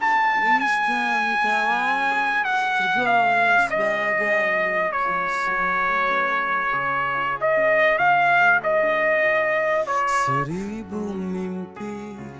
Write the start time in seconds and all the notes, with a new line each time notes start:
0.00 A5
0.60 G#5
2.44 F#5
3.06 F5
3.69 D#5
4.91 C#5
7.41 D#5
7.98 F5
8.63 D#5
9.86 C#5